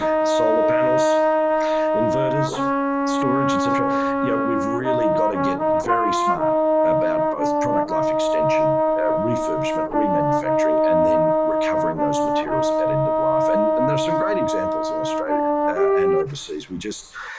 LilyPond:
\new Staff \with { instrumentName = "trombone" } { \time 4/4 \tempo 4 = 118 dis'1~ | dis'4 cis'2.~ | cis'4. dis'4 cis'8 dis'8 f'8~ | f'8 dis'2 d'4 dis'8~ |
dis'2.~ dis'8 d'8~ | d'8 dis'2. d'8~ | d'8 dis'2.~ dis'8~ | dis'2 d'4 g'4 | }